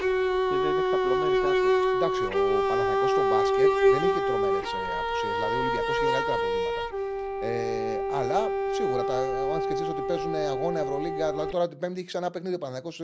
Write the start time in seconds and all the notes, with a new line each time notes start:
0.00 F#4
2.31 G4
4.64 A#4
6.90 G4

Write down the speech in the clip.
Και δεν είναι εξαπλωμένοι κάτω. Εντάξει, ο Παναθανικό στο μπάσκετ δεν είχε τρομερές ε, απουσίες. Δηλαδή, ο Ολυμπιακός είχε μεγαλύτερα προβλήματα. Ε, αλλά σίγουρα, τα, αν σκεφτείς ότι παίζουν αγώνα Ευρωλίγκα, δηλαδή τώρα την Πέμπτη έχει ξανά παιχνίδι ο Παναθανικό